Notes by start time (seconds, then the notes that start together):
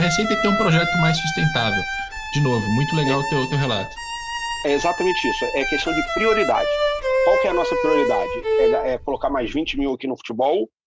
0.00 F5
0.23 E5
0.70 F5
1.16 G5
2.11 A5
3.95 A#5
4.66 A5
5.60 G5
5.86 F5
6.06 E5
6.54 D5
7.01 C5
7.48 B4
8.42 A4